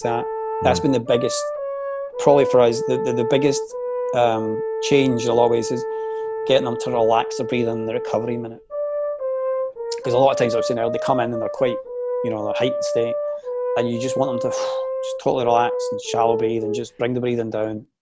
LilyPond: \new Staff \with { instrumentName = "horn" } { \time 4/4 \tempo 4 = 114 a'2 d''4 cis''4 | b'4 a'2 b'4 | a'1~ | a'1~ |
a'8 d''4 c''4 ais'8 c''8 d''8~ | d''8 dis''4 d''8 c''8 b'4 d''8~ | d''4. b'4 c''4.~ | c''4 b'4. a'4 gis'8 | }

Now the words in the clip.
that. That's mm. been the biggest, probably for us, the, the, the biggest um, change in a lot of ways is getting them to relax their breathing in the recovery minute. Because a lot of times I've seen earlier, they come in and they're quite, you know, they're heightened state, and you just want them to just totally relax and shallow breathe and just bring the breathing down,